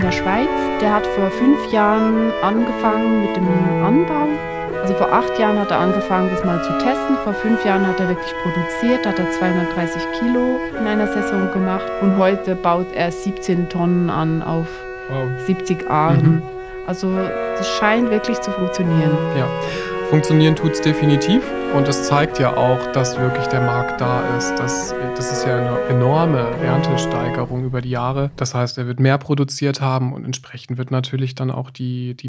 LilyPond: <<
  \new Staff \with { instrumentName = "clarinet" } { \time 4/4 \tempo 4 = 70 d''2 e''8 d''8 cis''4 | b'4. dis''2 e''8~ | e''8 fis''4 gis''2~ gis''8~ | gis''8 fis''4 e''4 dis''4.~ |
dis''1 | e''4 dis''4 cis''2 | b'4 cis''4 dis''4 f''4 | fis''4 dis''2 cis''4 | }
  \new Staff \with { instrumentName = "flute" } { \time 4/4 a'4 b'2 a'4~ | a'4 gis'8 b'4 dis''4. | cis''8 b'2.~ b'8~ | b'8 cis''2 b'4.~ |
b'1 | cis''4 b'2 ais'4 | gis'4 fis'2 gis'4 | ais'4 fis'4 b'8 ais'8 gis'4 | }
  \new Staff \with { instrumentName = "cello" } { \time 4/4 fis'2 e'2~ | e'4. fis'4 gis'8 a'8 gis'8~ | gis'8 fis'4 e'2~ e'8~ | e'8 cis'4 fis'2~ fis'8~ |
fis'1~ | fis'2 gis'4 fis'4 | dis'4 cis'4 b2 | cis'4 b2 e'4 | }
  \new Staff \with { instrumentName = "double bass" } { \time 4/4 d'8 cis'8 b8 a8 gis4 a4 | e4 e'8 b4 c'4 cis'8~ | cis'8 dis'4 e'2~ e'8~ | e'8 ais2 b4.~ |
b1 | ais4 b4 e4 fis4 | gis4 ais4 b4 gis4 | fis4 b8 ais8 gis8 fis8 e4 | }
>>